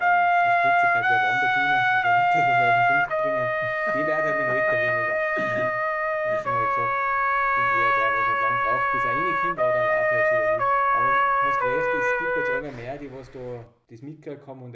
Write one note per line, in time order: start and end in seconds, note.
0.00 1.02 F5
1.02 2.03 F#5
2.03 3.06 F5
3.09 6.45 D#5
6.45 9.55 C#5
9.57 10.58 D#5
10.58 11.60 C#5
11.60 12.63 B4